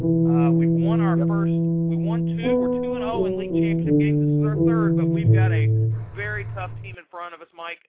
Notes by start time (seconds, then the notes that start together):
0.00 E3
2.43 B3
3.16 F#3
3.50 E3
3.84 D3
4.56 E3
5.24 A2